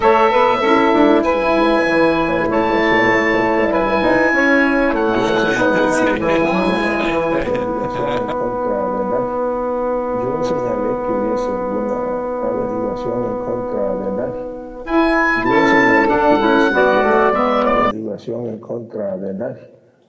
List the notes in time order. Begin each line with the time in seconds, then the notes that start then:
0.00 A3 A4 C#5 E5
0.30 B3 B4
0.59 C#4 E4 A4
0.93 D4
1.23 E4 B4 G#5
1.87 E3
2.49 A3 C#5 A5
3.69 E4 B4 G#5
4.01 D#4
4.32 C#4 C#5
4.92 A3 F#5
5.55 B3 D#4 B4
6.19 E3 E4 G#5
6.51 F#3
6.80 G#3
7.09 E3
7.43 B3 D#4 F#5
14.84 E4 G#5
15.45 C#4 A4 A5
16.06 D4 F#5
16.38 C#4 E4
16.71 B3 F#4 D5
17.02 A3
17.31 G#3 B3 E5
17.65 D5